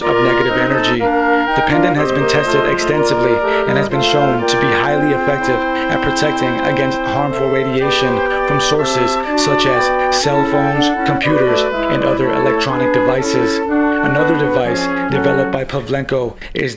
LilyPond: <<
  \new Staff \with { instrumentName = "flute" } { \time 4/4 \tempo 4 = 123 d''4 dis''4 f''4 g''8 f''8 | dis''2 d''4. dis''8 | f''4 g''2.~ | g''2. e''4 |
g''2 a''2 | g''4 a''8 g''8 fis''4 d''4 | e''8 d''8 cis''4 b'4 a'4~ | a'4 b'4 cis''4 a'4 | }
  \new Staff \with { instrumentName = "oboe" } { \time 4/4 ais'4. a'8 ais'2 | c''2 ais'2 | c''4 d''4 c''2~ | c''1 |
d''8 c''8 d''4 e''4 d''4~ | d''4 a'2 b'4~ | b'4 a'4 gis'4 a'4 | fis'2 gis'4 fis'4 | }
  \new Staff \with { instrumentName = "clarinet" } { \time 4/4 f'4 dis'4 d'4 dis'8 f'8 | g'4 f'2 g'4 | f'2. e'4~ | e'2. a'4 |
g'2. fis'4~ | fis'4 e'4 d'8 e'8 fis'4 | e'2 d'4 e'4 | d'2 cis'2 | }
  \new Staff \with { instrumentName = "bassoon" } { \time 4/4 ais4 c'4 ais4 dis'8 d'8 | c'8 ais8 a8 f16 a16 ais4 a8 g8 | a4 ais4 c'2~ | c'1 |
b2 c'4 d'4 | b4 cis'4 d'8 cis'8 b8 a8 | gis4 a4 b4 cis'4 | d'4 b4 f4 fis4 | }
>>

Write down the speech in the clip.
of negative energy. The pendant has been tested extensively and has been shown to be highly effective at protecting against harmful radiation from sources such as cell phones, computers, and other electronic devices. Another device developed by Pavlenko is